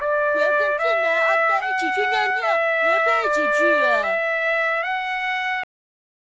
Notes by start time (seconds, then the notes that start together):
0.00 D5
0.79 E5
1.61 F#5
2.42 E5
3.22 D5
4.03 E5
4.82 F#5